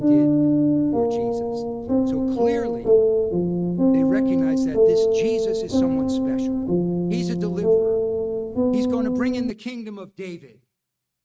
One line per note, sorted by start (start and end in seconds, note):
0.00 0.92 D4
0.92 1.87 A#3
1.88 2.35 C4
2.35 2.83 A#3
2.85 3.31 A3
3.31 3.77 F3
3.77 4.73 C4
4.73 5.68 A3
5.71 6.67 C4
6.68 7.61 F3
7.61 8.55 A3
8.55 9.50 B3